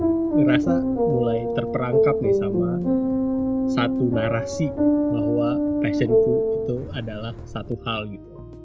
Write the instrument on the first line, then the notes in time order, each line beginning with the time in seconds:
tuba
0.00 E4
0.30 D4
0.65 C4
0.95 A#3
1.91 A3
2.23 G3
2.53 F3
2.84 C4
4.12 C#4
4.77 D4
6.08 A3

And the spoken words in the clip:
ngerasa mulai terperangkap nih sama satu narasi bahwa passionku itu adalah satu hal gitu.